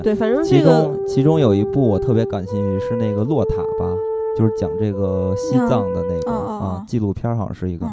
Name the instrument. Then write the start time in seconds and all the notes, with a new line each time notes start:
horn
0.00 G4
2.45 B4
3.25 A4
4.90 B4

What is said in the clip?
对，反正其中其中有一部我特别感兴趣，是那个《洛塔》吧，就是讲这个西藏的那个啊纪录片，好像是一个。